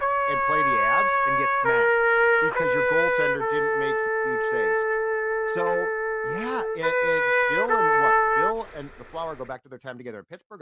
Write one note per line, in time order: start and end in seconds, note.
0.00 1.64 C#5
1.64 2.50 A#4
2.55 3.39 B4
3.39 6.81 A4
6.81 7.67 B4
7.69 8.55 A4